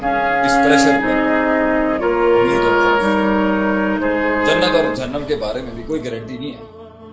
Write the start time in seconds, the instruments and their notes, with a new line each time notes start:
0.00 bassoon C#4, clarinet C#4, oboe G#4, flute F5
0.98 bassoon C4, clarinet D#4, flute D#5
1.98 bassoon A#3, clarinet F4, oboe A#4, flute C#5
2.49 bassoon G#3
2.99 bassoon G3, clarinet D#4
3.98 bassoon G#3, oboe G#4, flute C5